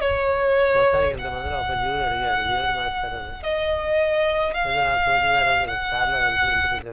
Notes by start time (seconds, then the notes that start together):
0.00 C#5
1.18 F#5
3.43 D#5
4.54 F5
5.67 F#5